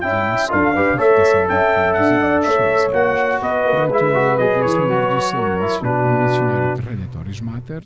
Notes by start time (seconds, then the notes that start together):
0.00 C#4 E4 E5 G5
0.48 D4 F4 A4 F5
0.75 G4 B4
0.97 A3 A4 C#5 E5
1.48 C#4 E5 G5
1.93 D4 F#5
2.21 D5
2.42 A3 C#5 E5
2.92 A#3 F#4 F#5
3.41 B3 B4 D#5
3.64 A#3
3.88 G#3 E4 E5
4.13 F#4
4.37 F#3 G#4 D#5
4.62 E3 C#5
4.86 F#3 F#4
5.35 A#4
5.60 E4
5.81 B2 D4 F#4 B4